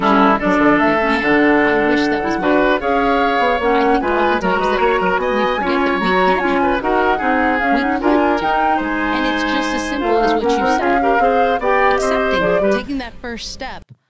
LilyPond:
<<
  \new Staff \with { instrumentName = "flute" } { \time 4/4 \tempo 4 = 150 a'4 d''4 e''4 fis''4~ | fis''2. f''4~ | f''4 fis''4 gis''4 ais''4~ | ais''4 gis''2 ais''4 |
gis''4 fis''2 f''8 fis''8 | gis''4 g''4 gis''2~ | gis''4 f''4 fis''4 f''4~ | f''4 g''4 dis''4 d''4 | }
  \new Staff \with { instrumentName = "oboe" } { \time 4/4 e'4 a'2.~ | a'2 b'4 cis''4~ | cis''2 b'4 ais'8 b'8 | cis''8 ais'8 dis''4 cis''2~ |
cis''8 b'8 ais'4 gis'2 | ais'2 c''2~ | c''2 ais'4 gis'8 ais'8 | c''4 d''4 c''4. b'8 | }
  \new Staff \with { instrumentName = "clarinet" } { \time 4/4 cis'4 d'4. cis'8 d'4~ | d'4. e'8 fis'4 gis'4~ | gis'4 cis'4 f'4 fis'4~ | fis'2 f'4 fis'4 |
f'4 fis'4 dis'4 cis'8 dis'8 | f'4 dis'2.~ | dis'4 f'8 dis'8 cis'8 dis'8 f'8 g'8 | gis'4 g'2 gis'8 g'8 | }
  \new Staff \with { instrumentName = "bassoon" } { \time 4/4 g4 fis8 d8 a4 d4~ | d2 d'4 cis'4~ | cis'8 b8 ais4 gis4 fis8 gis8 | ais8 fis8 b4 cis'4 fis4 |
cis'4 dis'4 c'4 cis'4 | d'4 dis'4 gis2~ | gis4 a4 ais8 c'8 cis'4 | c'4 b4 c'4 f8 g8 | }
>>